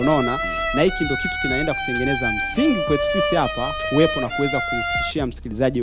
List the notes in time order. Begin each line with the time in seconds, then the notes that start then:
0.00 E5
0.87 F#5
1.69 G5
2.56 D5
3.41 D#5
4.29 F5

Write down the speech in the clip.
unaona na hiki ndo kitu kinaenda kutengeneza msingi kwetu sisi hapa kuwepo na kuweza kumfikishia msikilizaji